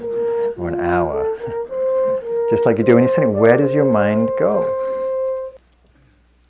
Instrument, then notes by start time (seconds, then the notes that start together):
horn
0.00 A#4
0.56 F4
1.10 A4
1.40 A#4
1.69 C5
2.21 A#4
2.80 C5
3.33 D5
3.60 C5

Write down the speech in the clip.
or an hour. just like you do when you're sitting, where does your mind go?